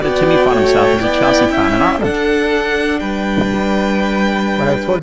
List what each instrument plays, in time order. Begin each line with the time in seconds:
0.00 cello B3, viola F#4, violin D5 G5
0.49 cello A3, violin C#5
0.99 cello B3, viola E4, violin D5
1.49 cello C#4, violin E5
1.99 cello D4, viola D4, violin A4 F#5
2.99 cello G3, violin B4 G5